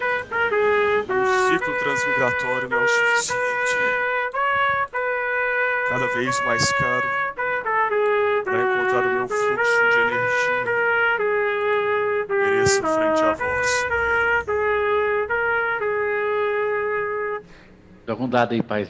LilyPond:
\new Staff \with { instrumentName = "trumpet" } { \time 4/4 \tempo 4 = 110 b'8 ais'8 gis'4 fis'4 b'4~ | b'4 ais'4 b'2 | cis''4 b'2~ b'8 cis''8~ | cis''4. b'8 a'8 gis'4 fis'8~ |
fis'4 gis'8 ais'4 b'4 ais'8~ | ais'8 gis'2 g'4 dis'8~ | dis'8 b'4 ais'4 gis'4. | ais'4 gis'2. | }